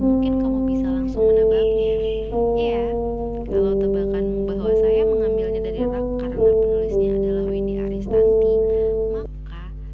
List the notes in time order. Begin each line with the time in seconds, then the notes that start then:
0.00 C4
1.15 A3
2.31 A#3
3.50 G3
4.62 A3
5.77 B3
6.37 A3
6.90 G3
8.09 A3